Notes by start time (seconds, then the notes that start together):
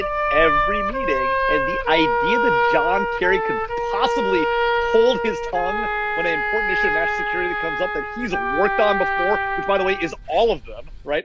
0.00 D5
0.92 C5
1.84 A#4
3.21 A4
3.68 A#4
5.53 G#4
8.30 G4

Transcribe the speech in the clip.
in every meeting. And the idea that John Kerry could possibly hold his tongue when an important issue of national security that comes up that he's worked on before, which by the way is all of them, right?